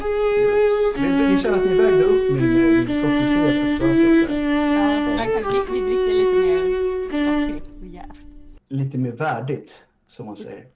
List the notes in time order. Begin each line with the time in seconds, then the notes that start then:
0.00 G#4
0.95 C#4
1.43 F#4
2.38 E4
2.86 D4
3.80 E4
4.27 D4
5.23 A4
5.42 G4
5.67 F#4
7.10 D4